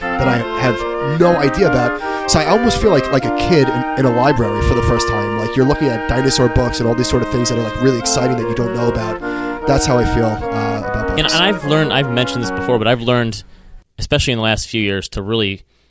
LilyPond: <<
  \new Staff \with { instrumentName = "flute" } { \time 4/4 \tempo 4 = 150 f''4 c''4 d''4 dis''4 | f''4 g''4 f''4 dis''4 | f''4 g''4 a''4 ais''4~ | ais''2 g''2~ |
g''4 dis''2. | f''4 cis''4 c''4 ais'4 | fis''2 f''4 dis''4~ | dis''4 cis''8 b'8 ais'8 b'8 ais'4 | }
  \new Staff \with { instrumentName = "oboe" } { \time 4/4 a'8 ais'8 c''4. ais'8 gis'8 g'8 | f'4 ais'8 c''8 d''4 c''4 | ais'2 c''4 d''4~ | d''2 ais'2~ |
ais'4 c''2.~ | c''4. ais'4 a'8 f'4 | ais'2 cis''4 fis'4 | b'8 ais'8 gis'8 fis'8 f'4 fis'4 | }
  \new Staff \with { instrumentName = "clarinet" } { \time 4/4 c'4 f'2 dis'4 | ais'8 gis'8 g'2. | f'4 dis'2 f'4~ | f'2 dis'2~ |
dis'1 | c'4 f'8 fis'4 f'8 d'4 | dis'2 cis'4 b8 cis'8 | dis'4 gis4 cis'2 | }
  \new Staff \with { instrumentName = "bassoon" } { \time 4/4 f8 g8 a4 ais4 c'4 | d'4 dis'4 b4 c'4 | d'4 dis'4 c'4 ais4~ | ais2 dis'2 |
dis4 gis2. | a4 ais8 fis8 dis8 f8 ais,4 | dis4 dis'4 ais4 b8 ais8 | gis8 fis8 f8 dis8 cis4 fis4 | }
>>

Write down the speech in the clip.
that I have no idea about. So I almost feel like like a kid in, in a library for the first time. Like you're looking at dinosaur books and all these sort of things that are like really exciting that you don't know about. That's how I feel uh, about books. And, and I've learned, I've mentioned this before, but I've learned, especially in the last few years, to really